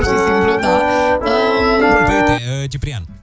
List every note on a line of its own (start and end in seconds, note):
0.00 0.61 F#3
0.00 0.62 C#4
0.00 0.62 A4
0.00 0.58 F#5
0.58 1.19 B3
0.58 1.20 D4
0.58 1.20 B4
0.58 1.17 G5
1.20 1.79 C#4
1.20 1.79 E4
1.20 2.08 A4
1.20 1.81 E5
1.79 2.38 D4
1.79 2.09 F5
2.08 2.38 A#4
2.08 2.38 G5